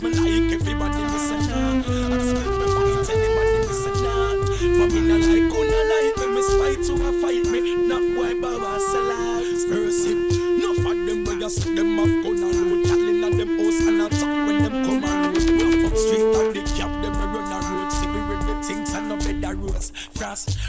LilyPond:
\new Staff \with { instrumentName = "viola" } { \time 4/4 \tempo 4 = 98 e'4 d'4. c'8 b4 | g'4 a'4 g'4. f'8 | e'4 a'4 g'4 f'4~ | f'2 g'4 f'4~ |
f'2. e'4 | f'2 e'4 d'4 | c'8 d'8 e'4 a4 d'4~ | d'1 | }